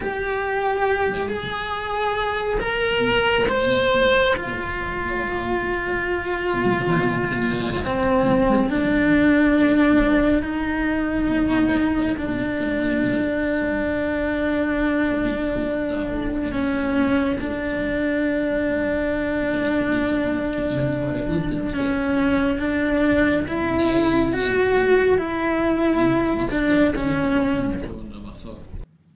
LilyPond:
\new Staff \with { instrumentName = "cello" } { \time 4/4 \tempo 4 = 69 g'4. gis'4. ais'4 | c''4 f'2.~ | f'4 c'4 d'2 | dis'2 d'2~ |
d'2. cis'4 | d'1~ | d'4 cis'4 d'4 e'4 | fis'4 e'4. d'8 cis'4 | }